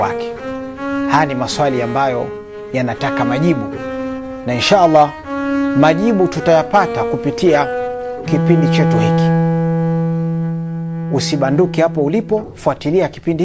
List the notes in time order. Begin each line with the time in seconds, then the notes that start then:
0.00 A#3
0.38 C4
0.76 C#4
1.51 G#3
2.97 C#4
3.75 C4
4.49 D#4
5.24 C#4
6.37 B3
6.72 A#3
7.50 B3
8.26 E3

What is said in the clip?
wake? Haya ni maswali ambayo yanataka majibu. Na insha allah majibu tutayapata kupitia kipindi chetu hiki usibanduke hapo ulipo fuatilia kipindi